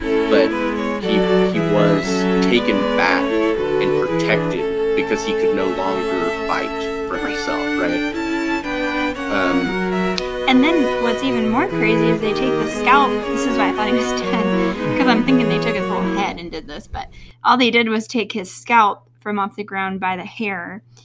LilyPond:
<<
  \new Staff \with { instrumentName = "violin" } { \time 4/4 \tempo 4 = 118 a'4 b'8 cis''8 d''4 e''4~ | e''4 d''4 cis''4 b'4~ | b'4 a'2 e''4~ | e''2 fis''4. g''8 |
a''4 g''4 fis''4. e''8 | dis''2. b'4 | dis''2 cis''4 dis''4 | cis''4 b'4 cis''2 | }
  \new Staff \with { instrumentName = "violin" } { \time 4/4 e'2 a'4 gis'4 | a'4 b'4. a'4. | gis'4 a'2.~ | a'1~ |
a'4 b'4 cis''4 ais'4 | b'2. gis'4 | g'4 gis'4. fis'4.~ | fis'8 e'8 dis'4 gis'4 fis'8 e'8 | }
  \new Staff \with { instrumentName = "viola" } { \time 4/4 cis'4 b4 fis'4 e'8 d'8 | cis'4 b4 cis'8 e'8 fis'4 | e'8 d'8 cis'2.~ | cis'2 d'2 |
e'4 d'4 cis'4 fis'4~ | fis'2. e'4 | ais4 b4 cis'4 b4 | ais4 b2 ais4 | }
  \new Staff \with { instrumentName = "cello" } { \time 4/4 a4 gis4 fis4 e4 | fis4 gis4 a4 d4 | e4 a2.~ | a2 d'2 |
cis'4 b4 ais4 fis4 | b2 b,4 e4 | dis4 gis4 ais4 b4 | fis4 gis8 fis8 e4 fis4 | }
>>